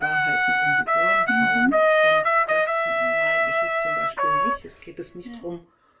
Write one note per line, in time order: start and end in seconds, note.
0.00 0.86 F#5
0.86 1.26 E5
1.26 1.69 F#5
1.71 2.24 D#5
2.24 2.46 E5
2.47 2.66 D#5
2.66 4.16 E5
4.17 4.60 C#5